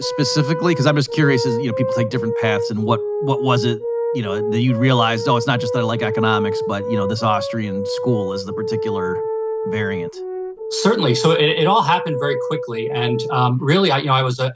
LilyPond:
\new Staff \with { instrumentName = "horn" } { \time 4/4 \tempo 4 = 142 b'2~ b'8 ais'4. | c''4 ais'4. gis'4.~ | gis'4 ais'4 gis'4 cis''8 b'8 | ais'4 b'4 a'2 |
b'4 cis''4 b'2 | a'1 | fis'4 a'2. | b'2 a'2 | }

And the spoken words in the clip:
specifically? Because I'm just curious. As you know, people take different paths, and what what was it? You know, that you realized, oh, it's not just that I like economics, but you know, this Austrian school is the particular variant. Certainly. So it, it all happened very quickly, and um, really, I, you know, I was a,